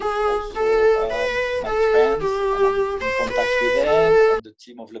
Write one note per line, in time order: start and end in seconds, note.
0.00 0.51 G#4
0.55 1.09 A4
1.09 1.64 B4
1.65 2.20 A4
2.20 3.01 G4
3.01 3.28 C5
3.29 3.84 B4
3.86 4.40 A4